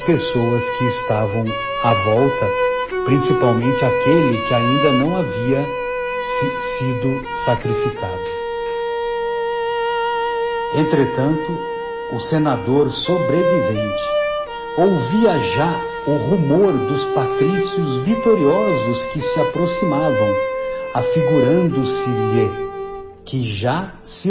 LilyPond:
\new Staff \with { instrumentName = "violin" } { \time 4/4 \tempo 4 = 83 b'2 cis''4 b'4 | fis'4 b'4 cis''4 b'4~ | b'2 ais'8 gis'8 ais'4~ | ais'1~ |
ais'2 c''4 d''4 | ais'2. g'4~ | g'4 c''4. b'8 c''4~ | c''4 b'4 g'2 | }